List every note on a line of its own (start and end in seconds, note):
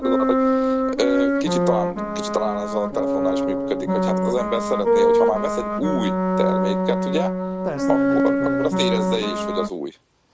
0.00 0.95 C4
0.95 1.44 C#4
1.45 1.93 F3
1.94 2.91 G#3
2.91 3.86 C#3
3.86 4.34 F#3
4.35 4.83 G#3
4.83 5.32 A#3
5.33 5.81 G#3
5.82 7.73 F#3
7.73 8.70 C#4
8.71 9.19 F#3
9.19 9.68 G#3